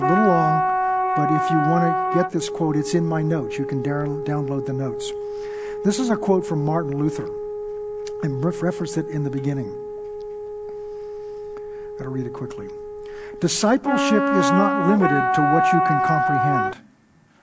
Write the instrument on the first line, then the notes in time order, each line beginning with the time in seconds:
trombone
0.00 F#4
2.30 G#4
13.84 C#4
15.02 F#4